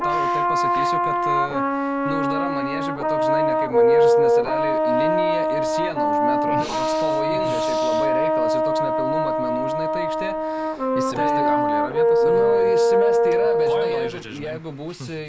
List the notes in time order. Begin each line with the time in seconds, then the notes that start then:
0.00 F4
1.52 C#4
3.01 D#4
3.70 A#3
4.47 D#4
5.94 D4
6.71 D#4
10.77 C4
11.16 D4
11.91 A#3